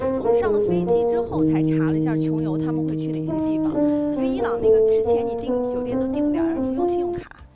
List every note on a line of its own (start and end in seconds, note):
0.00 0.20 C4
0.23 0.42 A#3
0.42 0.64 G#3
0.67 0.86 F3
0.86 1.30 A#3
1.31 3.27 D#3
3.27 3.71 D#4
3.74 4.16 D4
4.16 4.38 C4
4.38 4.60 A#3
4.61 5.05 A3
5.05 5.46 A#3
5.46 5.90 B3
5.91 6.13 C4
6.13 6.34 D4
6.34 6.56 E4
6.56 6.77 C4
6.77 7.21 F4